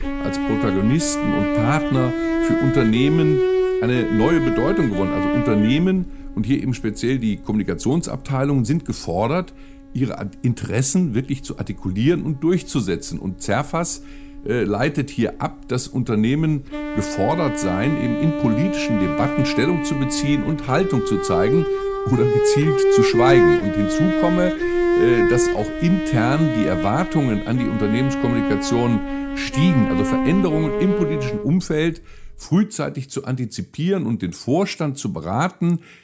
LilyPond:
\new Staff \with { instrumentName = "viola" } { \time 4/4 \tempo 4 = 61 cis'4 d'4 e'4 fis'4 | e'4 d'4 cis'2~ | cis'1~ | cis'1~ |
cis'4 d'2.~ | d'4 g'4. gis'8 g'8 f'8 | dis'4 f'4 dis'2 | cis'2 c'4 gis4 | }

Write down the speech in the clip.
als Protagonisten und Partner für Unternehmen eine neue Bedeutung gewonnen. Also Unternehmen und hier eben speziell die Kommunikationsabteilungen sind gefordert, ihre Interessen wirklich zu artikulieren und durchzusetzen. Und Zerfas äh, leitet hier ab, dass Unternehmen gefordert seien, eben in politischen Debatten Stellung zu beziehen und Haltung zu zeigen oder gezielt zu schweigen. Und hinzu komme, äh, dass auch intern die Erwartungen an die Unternehmenskommunikation stiegen, also Veränderungen im politischen Umfeld frühzeitig zu antizipieren und den Vorstand zu beraten,